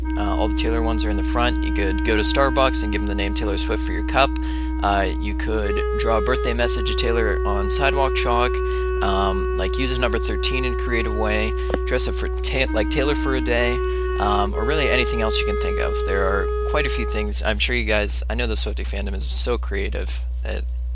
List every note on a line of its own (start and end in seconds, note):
0.00 5.61 D#4
5.61 6.55 G#4
6.58 12.64 F#4
12.64 13.55 D#4
13.55 14.49 F#4
14.50 17.31 G#4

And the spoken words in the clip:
uh, all the Taylor ones are in the front. You could go to Starbucks and give them the name Taylor Swift for your cup. Uh, you could draw a birthday message of Taylor on sidewalk chalk. Um, like use number 13 in a creative way. Dress up for ta- like Taylor for a day. Um, or really anything else you can think of. There are quite a few things. I'm sure you guys. I know the Swifty fandom is so creative that